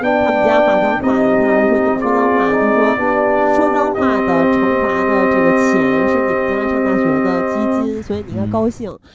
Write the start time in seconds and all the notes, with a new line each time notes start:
0.00 B3 D4 D5 G5
1.00 C4 D#4 G4 D#5
1.98 F4 G#4 D5
2.51 D#4
2.97 B3 D4 G4
3.94 C4 D#5